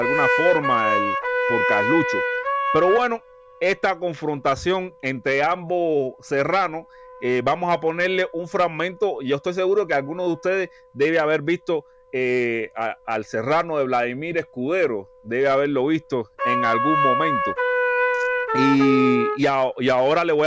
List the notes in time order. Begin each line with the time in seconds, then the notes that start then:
0.01 B4
0.61 C#5
1.22 B4
2.43 C#5
3.04 B4
16.38 C#5
17.56 B4
18.47 A4
18.79 G#4